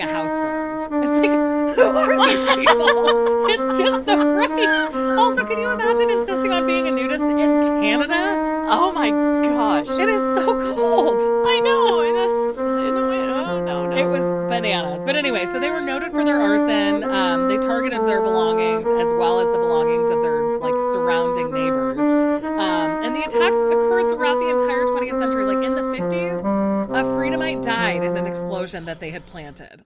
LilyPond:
\new Staff \with { instrumentName = "bassoon" } { \time 4/4 \tempo 4 = 67 dis'4 d'4 c'4 ais4 | c'8 d'8 dis'8 c'8 gis8 ais8 c'4 | d'4 dis'4 d'4 c'4 | ais2 c'4 f4~ |
f4 f'4 d'4 c'4 | a4 ais2 b4 | c'8 d'8 dis'4 ais4 b4 | c'4 f8 g8 c4 f4 | }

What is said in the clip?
a house burn it's like who are these people it's just so great also can you imagine insisting on being a nudist in canada Oh my gosh. it is so cold I know in the in the wind. Oh no no. It was bananas. But anyway, so they were noted for their arson. Um, they targeted their belongings as well as the belongings of their like surrounding neighbors. Um, and the attacks occurred throughout the entire 20th century. Like in the 50s, a Freedomite died in an explosion that they had planted.